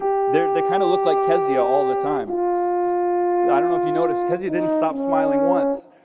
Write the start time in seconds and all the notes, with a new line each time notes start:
0.00 G4
2.28 F4
4.47 D#4
4.88 C#4